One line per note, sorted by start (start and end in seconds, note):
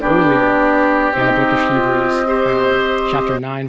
0.00 1.11 B3
0.00 1.13 D4
0.00 2.27 G4
0.00 1.13 D5
1.11 3.38 C4
1.11 1.70 D#4
1.11 3.39 D#5
1.70 2.26 F4
2.26 3.39 G4
2.26 3.39 C5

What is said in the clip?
earlier in the book of Hebrews, um, chapter 9,